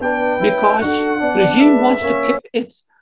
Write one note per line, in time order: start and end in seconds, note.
0.00 0.39 B3
0.00 0.39 D4
0.00 0.81 B4
0.00 0.79 G5
0.39 0.79 C#4
0.39 0.79 E4
0.79 1.21 D4
0.79 1.19 F#4
0.79 1.20 A4
0.79 1.59 F#5
1.19 1.59 B3
1.19 1.99 D4
1.19 1.60 D5
1.59 1.99 G#3
1.59 2.00 B4
1.59 2.39 E5
2.00 2.39 A#3
2.00 2.39 C#4
2.00 2.39 C#5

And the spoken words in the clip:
Because regime wants to keep its